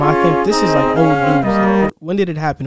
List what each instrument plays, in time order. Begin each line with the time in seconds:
0.00 cello C#4, saxophone F4, horn G#4, flute C#5
0.48 cello C4, saxophone D#4, flute D#5
0.95 saxophone C#4, cello C#4, flute F5
1.18 saxophone C4
1.42 cello G3, saxophone A#3, horn A#4, flute D#5
1.65 flute C#5
1.79 flute D#5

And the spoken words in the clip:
I think this is like old news. Like, what, when did it happen?